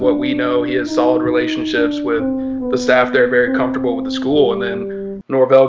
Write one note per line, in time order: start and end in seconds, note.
0.00 0.86 D4
0.86 1.73 D#4
1.74 2.17 D4
2.18 2.59 C4
2.59 3.45 B3
3.45 4.32 C4
4.34 5.21 G3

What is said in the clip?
what we know, he has solid relationships with the staff there, very comfortable with the school. And then Norvell